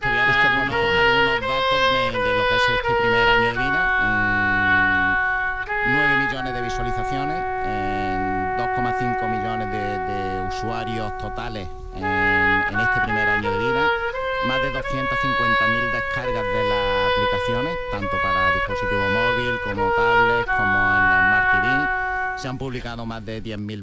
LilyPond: \new Staff \with { instrumentName = "oboe" } { \time 4/4 \tempo 4 = 85 gis'4 ais'4 c''4 b'4 | ais'4 fis'2. | gis'4 fis'2.~ | fis'1~ |
fis'4 gis'4 fis'8 gis'8 ais'4 | c''4 cis''2 b'4~ | b'4. cis''4 b'4. | ais'4 fis'2. | }